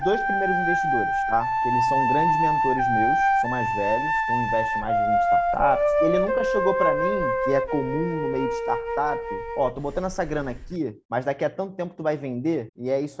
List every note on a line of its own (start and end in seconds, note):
0.00 1.38 G5
1.38 2.78 A5
2.78 3.43 G5
3.43 4.83 A5
4.86 5.56 F5
5.58 6.27 D5
6.27 7.66 C5
7.66 9.76 A#4